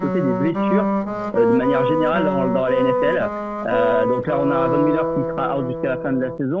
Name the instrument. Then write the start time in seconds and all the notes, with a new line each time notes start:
bassoon
0.00 F#3
0.53 G3
1.05 G#3
1.33 A#3
1.60 B3
2.12 F#3
2.64 B3
3.19 G#3
3.68 B3
4.26 E3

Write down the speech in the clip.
côté des blessures, de manière générale dans, dans la NFL. donc là, on a Von Miller qui sera out jusqu'à la fin de la saison.